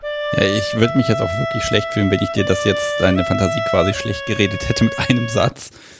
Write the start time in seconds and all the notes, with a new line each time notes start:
0.02 D5
0.80 E5
2.36 D5
3.15 E5
3.93 C#5